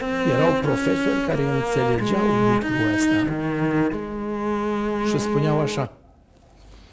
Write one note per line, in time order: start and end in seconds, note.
0.00 0.64 C4
0.64 1.29 C#4
1.33 1.98 A#3
1.99 2.61 G#3
2.61 3.27 D#4
3.28 3.91 D#3
3.91 5.85 G#3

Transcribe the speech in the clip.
erau profesori care înțelegeau lucrul ăsta și spuneau așa,